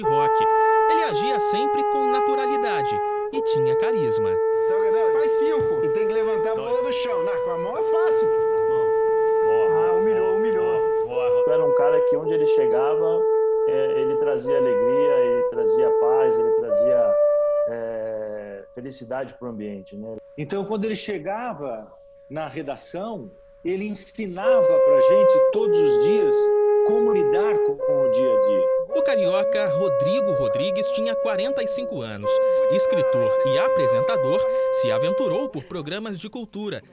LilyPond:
\new Staff \with { instrumentName = "horn" } { \time 4/4 \tempo 4 = 54 a'4 gis'2 a'4~ | a'2 b'4 a'4~ | a'2 b'4 a'4~ | a'4 b'4 a'4 d''4 |
cis''1~ | cis''2 c''4 gis'4~ | gis'4 c''4 cis''2~ | cis''4 c''2. | }